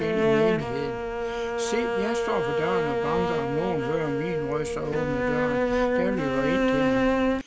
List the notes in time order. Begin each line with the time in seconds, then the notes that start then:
0.00 A3
0.59 A#3
4.95 B3
6.17 C4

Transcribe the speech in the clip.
ind i menigheden. Se, jeg står for døren og banker, om nogen hører min røst og åbner døren. Der vil jeg gå ind til ham.